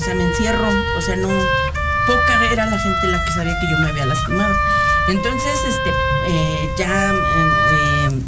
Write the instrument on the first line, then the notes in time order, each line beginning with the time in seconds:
oboe
0.00 A#4
1.28 C5
1.74 D5
2.56 E5
3.43 F5
3.86 D#5
4.29 D5
5.14 C5
6.86 D5